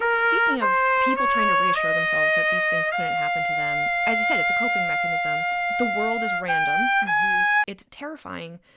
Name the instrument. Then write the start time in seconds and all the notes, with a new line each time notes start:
trumpet
0.00 A#4
0.60 C5
1.16 C#5
1.75 D#5
2.91 F5
6.47 G5
7.06 G#5